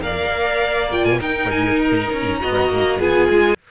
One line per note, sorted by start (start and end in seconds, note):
0.00 1.19 A#3
0.00 0.91 A#4
0.00 1.18 D5
0.00 0.91 F5
0.91 1.20 F4
0.91 1.04 G5
1.04 1.19 G#5
1.18 2.09 D#4
1.18 2.39 D#4
1.18 2.37 A#4
1.18 1.50 G5
1.50 1.80 G#5
1.81 3.00 A#5
2.12 2.42 C#4
2.39 2.69 B3
2.39 2.99 F#4
2.39 2.98 D#5
2.69 2.99 A#3
2.98 3.28 B3
2.98 3.55 F4
2.98 3.55 G#4
2.98 3.55 G#5
3.29 3.55 G#3